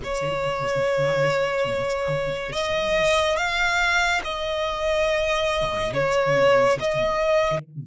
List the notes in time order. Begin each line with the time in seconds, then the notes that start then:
0.03 C#5
2.52 D#5
3.36 F5
4.24 D#5
5.93 C#5
6.79 D#5